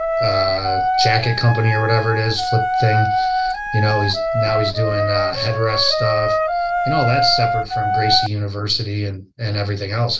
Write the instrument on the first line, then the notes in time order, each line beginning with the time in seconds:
flute
0.00 E5
0.61 F#5
1.21 G#5
2.35 F#5
3.53 G#5
4.13 E5
4.74 D#5
5.33 C#5
5.90 D#5
6.47 F5
7.68 F#5